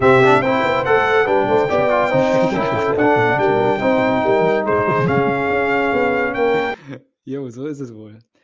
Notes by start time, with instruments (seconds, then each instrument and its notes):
0.00 tuba C3, trombone C4, horn G4, trumpet E5
0.23 trombone D4
0.40 tuba C4, trombone E4, horn C5, trumpet G5
0.64 tuba B3
0.84 tuba A3, trombone A4, trumpet F#5
1.24 tuba G3, trombone D4, horn B4, trumpet G5
1.47 tuba A3, horn C5
1.69 tuba B3, trombone G4, horn D5
1.89 trombone F4
2.09 tuba C4, trombone D#4, horn C5
2.53 tuba C#4, trombone E4, horn A#4
2.73 horn A4
2.96 tuba D4, trombone D4, trumpet F#5
3.38 tuba G3, horn A#4, trumpet G5
3.78 tuba C4, trombone D#4, horn C5
4.23 tuba G3, horn A#4
4.64 tuba G#3, horn G#4, trumpet C5
5.05 tuba C#3, trombone C#4, trumpet F5
5.49 tuba C#4
5.92 tuba B3
6.33 tuba A#3, horn A#4, trumpet G5